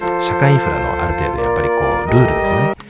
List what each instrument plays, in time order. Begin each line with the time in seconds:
0.00 bassoon F3, horn F4, saxophone A4, trumpet C5
1.35 bassoon A#3, saxophone A#4, trumpet D5
2.06 bassoon A3, horn G4, trumpet D#5
2.41 bassoon G3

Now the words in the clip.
社会インフラのある程度やっぱりこうルールですよね。